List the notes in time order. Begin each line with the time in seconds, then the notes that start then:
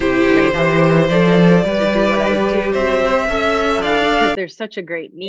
0.00 C3 E4 G4 C5
0.28 D3
0.54 E3 G4 C5
1.09 F3 A4 D5
1.63 G3 G4 B4
2.72 C4 C5 E5
3.28 C#4 A4 E5
3.81 D4 D5 F5